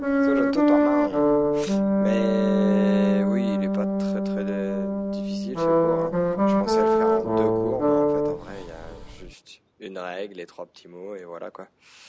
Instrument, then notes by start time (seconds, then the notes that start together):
bassoon
0.00 C#4
0.54 D4
1.11 D3
1.65 G3
5.54 E3
6.11 F3
6.36 G3
6.64 A3
7.23 A2
7.78 D3